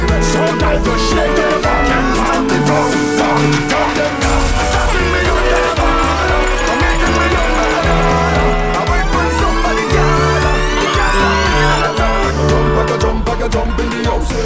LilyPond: <<
  \new Staff \with { instrumentName = "trumpet" } { \time 4/4 \tempo 4 = 146 b'2 cis''4 d''4 | e''4 cis''4 fis''2~ | fis''1 | cis''4 d''4 cis''4 fis''4 |
gis''4 fis''2 e''4~ | e''2 b'4 cis''4 | d''2.~ d''8 e''8 | fis''4 e''4 d''2 | }
  \new Staff \with { instrumentName = "violin" } { \time 4/4 gis'2 a'2 | b'4 a'2.~ | a'2 cis''4 d''4 | cis''4 b'4 ais'4 b'4~ |
b'4 cis''4 b'8 a'8 gis'4~ | gis'2 b'4 a'4~ | a'2. b'8 cis''8 | d''4 cis''4 a'2 | }
  \new Staff \with { instrumentName = "clarinet" } { \time 4/4 e'2. fis'4 | b4 e'4 d'2~ | d'2 cis'4 b4 | fis'2 e'4 fis'4 |
e'2 dis'4 b4~ | b2 e'2 | fis'2. g'4 | a'4. g'8 fis'2 | }
  \new Staff \with { instrumentName = "double bass" } { \time 4/4 e2 a8 gis8 fis4 | gis4 a4 d4 d'4 | d4 d'4 ais4 b4 | ais4 b4 cis'4 dis'4 |
e'4 a4 b4 e4~ | e2 gis4 a4 | d2 d'4 g4 | d4 a4 d2 | }
>>